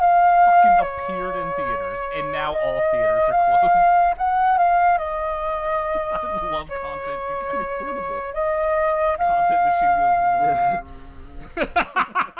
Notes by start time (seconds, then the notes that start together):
0.00 F5
0.81 C#5
2.51 D#5
3.31 F5
4.17 F#5
4.58 F5
4.97 D#5
6.69 C#5
8.33 D#5
9.17 F5